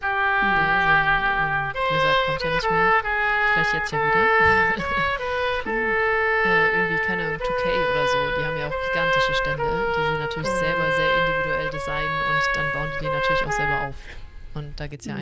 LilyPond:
\new Staff \with { instrumentName = "oboe" } { \time 4/4 \tempo 4 = 138 g'1 | c''4. b'8 a'4 gis'4~ | gis'4 a'2 cis''4 | b'4 a'2.~ |
a'4 b'2. | c''2 ais'2 | c''2. cis''4~ | cis''2 c''4 gis'4 | }